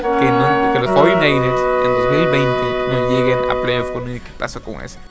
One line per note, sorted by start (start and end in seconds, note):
0.00 0.84 A#3
0.00 0.82 C#4
0.00 0.84 C#5
0.00 0.83 F#5
0.82 1.27 F#3
0.82 4.03 F#4
0.82 1.26 A#4
0.82 1.24 E5
1.24 4.07 B3
1.24 4.07 B4
1.24 4.03 D#5